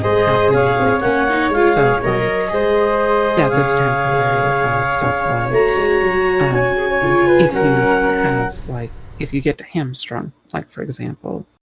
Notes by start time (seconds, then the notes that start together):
0.00 G#3 G#4 C5 D#5
0.50 C#4 C#5 F5
0.79 C4
1.00 A#3 C#4 F#5
1.29 D#4
1.49 G#3 F4 F5
1.76 G#4
2.02 F#3 A#4 D#5
2.48 G#3 G#4 C5
3.48 C#3 C#5 F5
5.01 C#4
5.51 A3 F#4 A#5
5.76 G#3
6.01 F#3
6.51 C#4 G#5
6.76 G#4
6.89 C#5
7.01 C#3 F4
7.26 B4
7.48 F#3 C#4 A#4 F#5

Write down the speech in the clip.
happening in a negative way. So like death is temporary, uh, stuff like uh, if you have like if you get hamstrung, like for example,